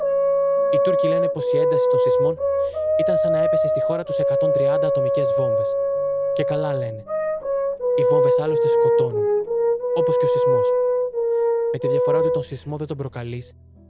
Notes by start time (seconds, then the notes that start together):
0.00 C#5
1.35 B4
2.37 C#5
2.73 D#5
4.05 C#5
7.06 D#5
7.42 C#5
7.79 B4
8.44 A#4
9.10 G#4
9.46 A#4
9.79 B4
11.13 A#4
11.79 B4